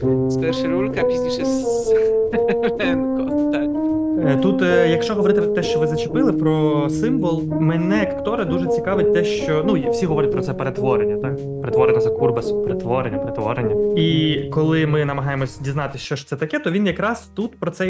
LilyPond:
\new Staff \with { instrumentName = "tuba" } { \time 4/4 \tempo 4 = 128 c4 c'4 b4 c'8 ais8 | a4 ais4 c'4 d'4 | dis'4 c'4 ais4 gis4 | ais4 dis2. |
dis'4 cis'4 c'8 ais8 gis4 | cis'8 c'8 ais8 gis8 fis4 gis4 | cis4 a4 ais8 gis8 fis4 | cis'4 gis4 cis2 | }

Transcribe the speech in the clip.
Спершу Лулька, пізніше Семенко, так. Е, тут, е, якщо говорити про те, що ви зачепили про символ, мене як актора дуже цікавить те, що ну всі говорять про це перетворення, так перетворення за Курбас, перетворення, перетворення. І коли ми намагаємось дізнатися, що ж це таке, то він якраз тут про це